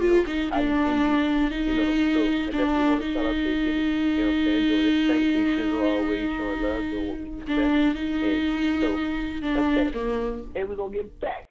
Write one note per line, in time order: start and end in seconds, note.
0.00 0.25 F4
0.26 0.50 D#4
0.53 1.50 D4
1.50 2.50 D#4
2.52 3.00 D4
3.00 7.46 D#4
7.47 7.95 D4
7.95 9.42 D#4
9.42 9.91 D4
9.94 10.43 A#3